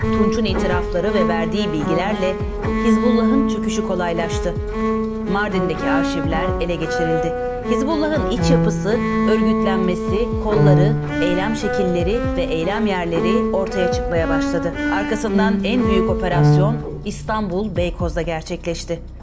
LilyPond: \new Staff \with { instrumentName = "double bass" } { \time 4/4 \tempo 4 = 114 a4 gis4 a4 gis8 fis8 | gis4 a2. | gis4 a4 gis8 fis8 cis'4 | fis4 b4. a8 gis8 fis8 |
e4 a2. | d4 d'4 b4 c'4 | gis4 a4 b4 cis'4 | d'4 g4 a4 d4 | }